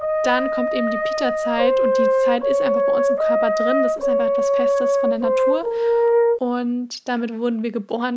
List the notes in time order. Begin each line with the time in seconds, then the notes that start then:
0.00 D#5
1.58 C5
2.40 C#5
3.17 D#5
4.00 C#5
5.20 C5
5.63 A#4